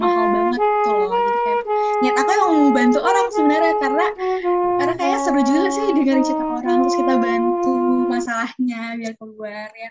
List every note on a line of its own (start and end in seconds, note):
0.00 0.55 F4
0.56 1.08 G#4
1.08 1.63 A#4
1.64 3.02 G#4
3.02 3.29 A#4
3.30 4.12 G#4
4.15 4.39 F#4
4.39 4.94 F4
4.96 6.06 C#4
6.07 6.60 D#4
6.60 8.25 F4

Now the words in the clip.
mahal banget gitu loh. Jadi kayak niat aku emang mau bantu orang sebenarnya karena karena kayak seru juga sih dengerin cerita orang terus kita bantu masalahnya biar keluar ya